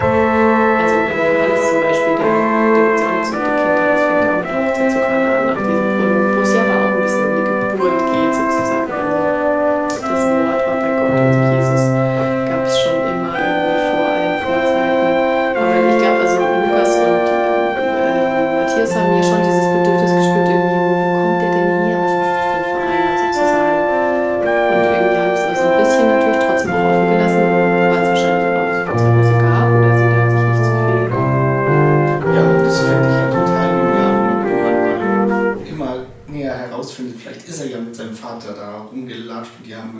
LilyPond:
<<
  \new Staff \with { instrumentName = "trumpet" } { \time 4/4 \tempo 4 = 54 e''2 c''4 d''4 | e''4 d''2 c''4 | d''4 e''2. | g''2 f''8. g''4~ g''16~ |
g''4 a''2.~ | a''2 g''2 | f''2 d''2 | c''4 ais'4 a'4 g'8 a'16 ais'16 | }
  \new Staff \with { instrumentName = "horn" } { \time 4/4 c''4 b'4 a'4 g'4~ | g'1~ | g'1~ | g'4 c''2 d''4 |
c''1~ | c''4 d''2 c''4 | a'2 f'2 | e'8 f'8 g'8 e'8 f'2 | }
  \new Staff \with { instrumentName = "horn" } { \time 4/4 a'4 e'2 d'4 | c'4 b2 e'4 | d'4 c'2. | d'4 e'4 f'2 |
e'4 f'2.~ | f'2. e'4 | c'2 ais4. a8 | g4 c'2 d'8 ais8 | }
  \new Staff \with { instrumentName = "double bass" } { \time 4/4 a4 gis4 a4 b4 | c'4 g2 c'4 | b4 c'4 c4 c'4 | b4 c'4 a4 ais4 |
c'4 f2. | f'8 e'8 d'8 c'8 ais4 c'4 | f2 ais,2 | c8 d8 e8 c8 f8 g8 ais8 g8 | }
>>